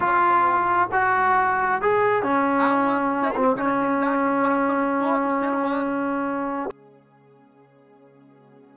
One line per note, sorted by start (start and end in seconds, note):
0.00 0.89 F4
0.92 1.81 F#4
1.81 2.22 G#4
2.22 3.34 C#4
3.35 3.56 C4
3.56 6.69 C#4